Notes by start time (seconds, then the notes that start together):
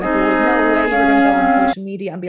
0.00 C4 D#4 G#4 D#5
0.89 C#4 F5
1.32 C4